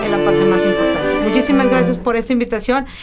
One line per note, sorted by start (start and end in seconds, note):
0.00 0.51 D3
0.00 0.76 F4
0.00 0.95 A4
0.06 1.97 D5
0.53 0.76 D4
0.76 0.97 C4
0.76 0.98 E4
0.97 1.21 B3
0.97 1.46 D4
0.97 1.22 G4
1.22 1.46 A3
1.22 1.46 A4
1.47 1.72 G3
1.47 1.95 G4
1.47 1.96 B4
1.72 1.96 F3